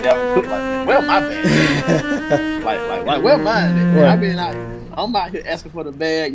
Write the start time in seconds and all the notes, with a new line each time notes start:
0.00 B3
0.44 C4
0.89 D4
1.32 D#4
1.54 C#4
1.79 C4
2.01 D4
2.18 D#4
2.62 A#3
3.09 D#3
3.53 F3
4.37 A#2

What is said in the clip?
Dalvin Cook, like, man, where my bag? like, like, like, where mine at? I mean, I, I'm out here asking for the bag.